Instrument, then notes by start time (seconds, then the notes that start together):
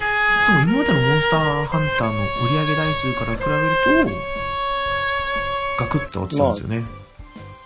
oboe
0.00 G#4
0.66 A#4
1.71 C5
2.02 C#5
3.39 C5
4.06 C#5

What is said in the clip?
でも今までのモンスターハンターの売上台数から比べるとガクッと落ちたんですよね、まあ、